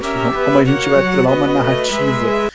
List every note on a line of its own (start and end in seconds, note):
0.00 0.32 C#4
0.00 0.62 G4
0.00 0.32 A#4
0.00 0.65 E5
0.33 0.65 B3
0.33 0.64 B4
0.64 0.95 A#3
0.64 1.89 F#4
0.64 1.26 C#5
0.64 1.27 F#5
0.95 1.24 F#3
1.24 1.55 B3
1.24 2.49 B4
1.24 1.89 D#5
1.57 1.88 A3
1.90 2.49 G#3
1.90 2.49 G#4
1.90 2.49 E5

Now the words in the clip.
De como a gente vai atrelar uma narrativa